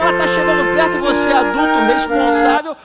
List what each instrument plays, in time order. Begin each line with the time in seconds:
0.00 bassoon F3, clarinet F4, oboe A4, flute C5
1.01 bassoon D4, oboe A#4, flute G#5
1.55 clarinet D#4, bassoon D#4, flute G5
2.06 bassoon A#3, clarinet D4, flute F5
2.32 oboe G#4